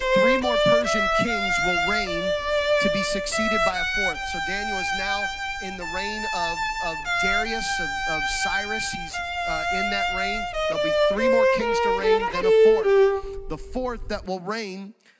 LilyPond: \new Staff \with { instrumentName = "violin" } { \time 4/4 \tempo 4 = 145 c''4 d''4 e''4 f''4~ | f''4 d''2. | e''4 fis''4 g''2~ | g''2 a''2~ |
a''4 f''4 g''2~ | g''2 f''2~ | f''4. dis''8 d''4 c''4 | ais'4 a'8 ais'16 c''16 a'4 g'4 | }